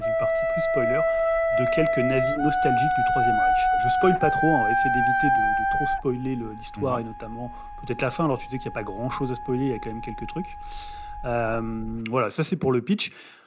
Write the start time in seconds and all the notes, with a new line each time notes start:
0.00 E5
2.37 F#5
4.19 G5
5.97 G#5